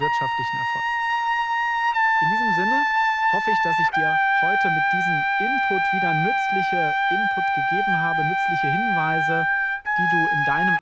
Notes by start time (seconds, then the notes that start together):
0.00 A#5
1.93 A5
3.92 G5
9.84 G#5